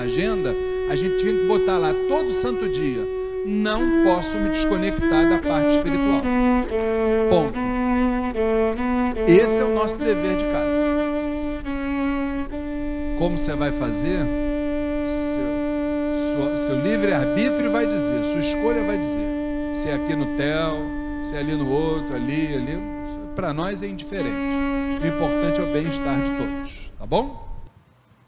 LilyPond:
\new Staff \with { instrumentName = "viola" } { \time 4/4 \tempo 4 = 72 fis'1~ | fis'8 e'8 dis'4 e'8 d'8 cis'8 b8 | a4 b4 a8 b8 a4 | d'2 cis'4 d'4~ |
d'1~ | d'1~ | d'1~ | d'4 cis'4 d'4 cis'4 | }